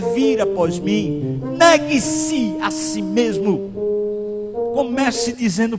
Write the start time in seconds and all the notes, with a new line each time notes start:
0.01 A#3
0.20 A3
0.39 G3
0.63 F3
0.81 D#3
1.01 D3
1.20 C3
1.42 C4
1.58 D4
2.02 D#4
3.30 G3
3.75 G#3
4.53 A#3
4.92 C4
5.13 A#3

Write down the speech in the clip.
vir após mim, negue-se a si mesmo. Comece dizendo